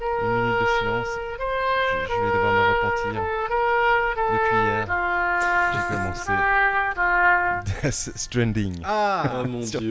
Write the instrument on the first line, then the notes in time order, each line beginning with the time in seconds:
oboe
0.00 A#4
1.39 C5
2.08 A#4
3.15 A4
3.49 A#4
4.16 A4
4.87 F4
6.25 G4
6.95 F4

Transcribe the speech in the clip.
une minute de silence. Je, je vais devoir me repentir. Depuis hier, j'ai commencé Death Stranding Ah, Ah mon sur dieu.